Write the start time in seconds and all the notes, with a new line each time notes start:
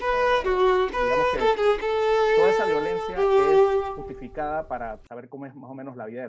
0.00 B4
0.44 F#4
0.93 B4
1.39 A4
1.56 G#4
1.81 A4
3.14 G4